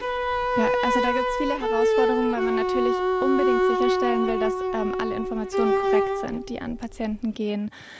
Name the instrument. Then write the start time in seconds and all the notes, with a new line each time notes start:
violin
0.00 B4
1.60 A4
2.36 F#4
5.50 G4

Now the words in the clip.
Ja, also da gibt es viele Herausforderungen, weil man natürlich unbedingt sicherstellen will, dass ähm, alle Informationen korrekt sind, die an Patienten gehen.